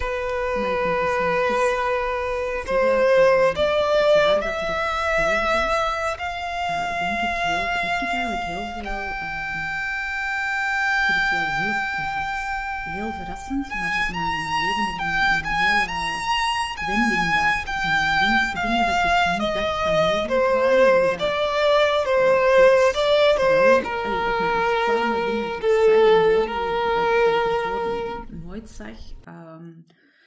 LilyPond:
\new Staff \with { instrumentName = "violin" } { \time 4/4 \tempo 4 = 68 b'2. c''4 | d''4 e''2 f''4~ | f''2 g''2~ | g''2.~ g''8 gis''8 |
ais''4 g''8 gis''8 ais''4 gis''4 | g''4 f''4 dis''4 c''4 | d''4 c''4 d''8 c''8 ais'4~ | ais'4 a'4 ais'2 | }